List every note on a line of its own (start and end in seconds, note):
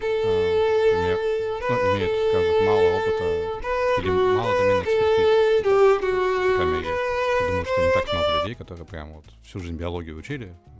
0.01 1.60 A4
1.60 1.99 B4
1.99 3.60 A4
3.62 4.03 B4
4.03 4.43 F#4
4.43 4.83 B4
4.85 5.63 A4
5.63 6.02 G4
6.02 6.82 F#4
6.83 7.64 B4
7.64 8.05 C5
8.06 8.47 D5